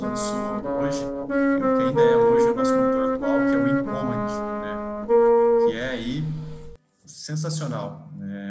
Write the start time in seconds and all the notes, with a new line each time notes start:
0.00 G#3
0.62 C#3
1.28 C#4
1.60 C4
1.94 A#3
2.54 C4
3.20 C#4
3.85 G#3
5.07 A#3